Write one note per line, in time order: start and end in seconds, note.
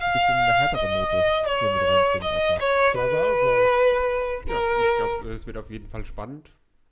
0.00 0.74 F5
0.74 1.45 D#5
1.45 2.20 C#5
2.21 2.58 D#5
2.60 2.94 C#5
2.94 4.42 B4
4.47 5.22 A#4